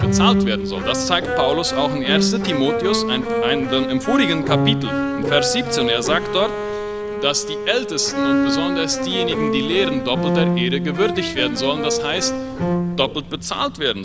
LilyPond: \new Staff \with { instrumentName = "double bass" } { \time 4/4 \tempo 4 = 148 g2 c'4 b4 | c'4 g4 c'8 ais8 a4 | ais4 c'4 cis'4 cis4 | cis'4 b4 ais4 gis4~ |
gis1 | cis'2 c'8 ais8 a4 | c'4 f2 f'8 e'8 | d'8 c'8 ais4 c'4 f4 | }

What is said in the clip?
bezahlt werden soll. Das zeigt Paulus auch in 1 Timotheus ein, ein, im vorigen Kapitel, in Vers 17. Er sagt dort, dass die Ältesten und besonders diejenigen, die lehren, doppelter Ehre gewürdigt werden sollen. Das heißt, doppelt bezahlt werden